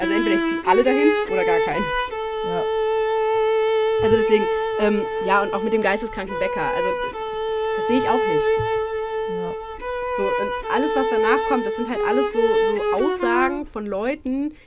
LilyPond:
\new Staff \with { instrumentName = "violin" } { \time 4/4 \tempo 4 = 141 e'4. fis'8 gis'4 a'4 | b'4 a'2.~ | a'1~ | a'2~ a'8. b'4~ b'16~ |
b'8. a'2.~ a'16~ | a'2. b'4~ | b'4 a'2. | gis'4 a'4 gis'8 fis'8 f'4 | }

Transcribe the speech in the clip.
Also entweder ich ziehe alle dahin oder gar keinen. Ja. ja. Also deswegen, ähm, ja, und auch mit dem geisteskranken Bäcker. Also das sehe ich auch nicht. Ja. So, und alles, was danach kommt, das sind halt alles so, so Aussagen von Leuten,